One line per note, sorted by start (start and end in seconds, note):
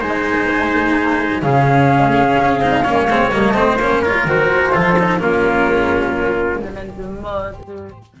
0.00 1.42 G#3
0.00 1.42 D#4
0.00 1.42 C5
0.00 1.42 G#5
1.42 2.36 C#3
1.42 2.60 C#4
1.42 2.82 G#4
1.42 3.30 F5
2.39 2.59 C#4
2.59 2.83 C4
2.59 2.84 D#4
2.82 3.08 A#3
2.82 3.08 C#4
2.82 3.53 C#5
3.08 3.32 G#3
3.08 3.31 C4
3.30 3.54 G3
3.30 3.53 A#3
3.30 3.78 D#5
3.53 3.77 A3
3.53 3.77 C4
3.53 4.01 C5
3.77 4.24 A#3
3.77 4.05 C#4
3.77 4.27 C#5
4.01 4.27 F4
4.01 4.72 A#4
4.24 4.71 D#3
4.24 4.72 F#4
4.24 5.20 C5
4.72 5.20 F3
4.72 4.96 F4
4.72 5.21 A4
4.98 5.19 D#4
5.19 6.62 A#3
5.19 6.60 C#4
5.19 6.63 F4
5.19 6.62 A#4